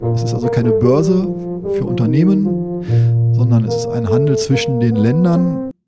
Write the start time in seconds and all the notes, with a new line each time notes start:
0.01 A#2
0.41 A#3
0.63 A3
0.81 G3
1.21 F3
1.63 G3
1.85 F3
2.03 D#3
2.44 F3
2.87 A#2
3.67 A#3
4.06 A3
4.51 A#3
4.91 B3
5.33 C4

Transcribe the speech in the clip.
Es ist also keine Börse für Unternehmen, sondern es ist ein Handel zwischen den Ländern